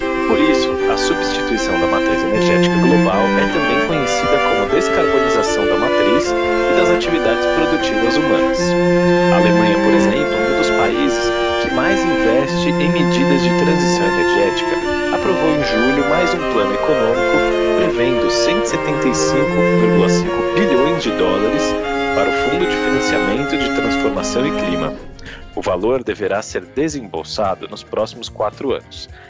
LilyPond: <<
  \new Staff \with { instrumentName = "violin" } { \time 4/4 \tempo 4 = 77 c''4 g''2 a''4 | g''4 f''4 e''4 d''4 | f''4 g''2 a''4~ | a''4 f''4 g''2 |
a''1 | g''8 f''8 dis''4 f''8 dis''8 d''4 | c''2 cis''4 dis''4 | f''4 fis''4 f''4 dis''4 | }
  \new Staff \with { instrumentName = "violin" } { \time 4/4 g'2 c''2 | b'8 cis''8 d''4 a'4. b'8 | c''4 d''4 c''2~ | c''2 d''4 c''4~ |
c''2. d''4~ | d''4 c''2 ais'4~ | ais'4 a'4 ais'4 gis'4~ | gis'1 | }
  \new Staff \with { instrumentName = "viola" } { \time 4/4 e'4 d'4 e'4 f'8 e'8 | d'4 g'2 f'4~ | f'2 e'4 f'4 | e'4 f'2 e'4 |
f'1 | g'2 f'2 | g'4 f'2 dis'4 | cis'4 dis'4 cis'4 c'4 | }
  \new Staff \with { instrumentName = "cello" } { \time 4/4 c'4 b4 c'4 f4 | g8 a8 b4 cis'4 d'4 | a4 b4 c'4 f4~ | f8 g8 a4 ais4 c'4 |
f2 f'8 e'8 d'8 c'8 | b4 c'8 ais8 a4 ais4 | dis4 f4 ais4 c'4 | cis'4 c'4 cis'4 gis4 | }
>>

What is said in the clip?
Por isso, a substituição da matriz energética global é também conhecida como descarbonização da matriz e das atividades produtivas humanas. A Alemanha, por exemplo, um dos países que mais investe em medidas de transição energética, aprovou em julho mais um plano econômico prevendo 175,5 bilhões de dólares para o Fundo de Financiamento de Transformação e Clima. O valor deverá ser desembolsado nos próximos quatro anos